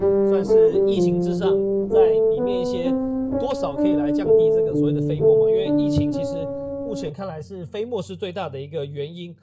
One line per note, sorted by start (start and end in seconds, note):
0.00 0.45 G3
0.47 0.70 A3
0.72 0.96 G3
0.96 1.41 F3
1.41 1.88 G3
1.90 2.37 A3
2.37 2.83 B3
2.83 3.30 C4
3.31 3.76 C#4
3.76 4.23 D4
4.24 4.71 A3
4.71 5.18 D3
5.20 5.65 A3
5.65 6.11 D4
6.11 7.06 C#4